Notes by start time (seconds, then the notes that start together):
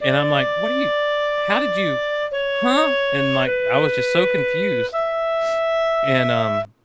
0.01 D5
2.31 C#5
3.46 B4
4.92 E5